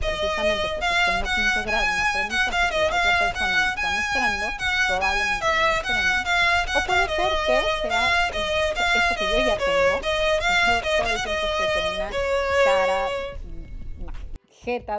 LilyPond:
\new Staff \with { instrumentName = "violin" } { \time 4/4 \tempo 4 = 144 dis''2 f''4 fis''4 | gis''4. fis''8 f''8 dis''8 f''4 | fis''4 gis''2 fis''4 | gis''4 e''4 fis''4 f''4 |
fis''8 f''8 dis''2 f''4 | dis''4 f''4 dis''4 cis''4 | dis''4 f''4 dis''8 f''16 fis''16 dis''4~ | dis''4 cis''2. | }